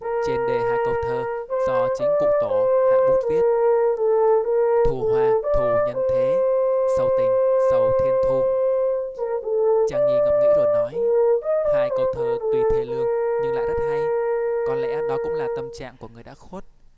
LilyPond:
\new Staff \with { instrumentName = "horn" } { \time 4/4 \tempo 4 = 121 ais'2. c''4 | d''4 c''4. ais'4. | a'4 ais'4 a'4 d''4 | c''1~ |
c''2~ c''8 ais'8 a'4 | d''2 ais'4 dis''8 d''8 | c''8 ais'8 a'4 ais'2~ | ais'1 | }